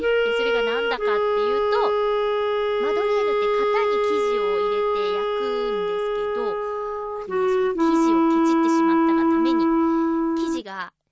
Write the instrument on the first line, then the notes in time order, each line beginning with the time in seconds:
clarinet
0.00 A#4
0.97 G#4
7.28 F#4
7.75 E4